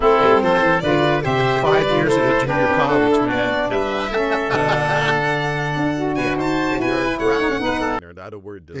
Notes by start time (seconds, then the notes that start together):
0.00 A3 C4 E4 A4
0.22 G3
0.41 F3 A4 C5
0.60 E3
0.79 D3 F4 B4 D5
1.21 C3 G4 C5 E5
1.63 G3 B4 D5
1.85 F4
2.03 A3 E4 A4 C5
2.45 B3 D4 G4 B4
2.68 C4
2.87 D4 F#4 A4
3.11 E4
3.27 B3 F#4 D5
3.69 G3 B4 E5
4.10 A3 C#4 A4
4.52 D3 D4 F#5
5.76 D4
5.95 F#4
6.14 B4 G#5
6.36 D#4 C5 A5
6.77 E4 B4 G#5
6.99 E4
7.18 A3 C#5 F#5
7.40 D#4
7.49 C#4
7.59 B3 D#4 B4
7.80 A4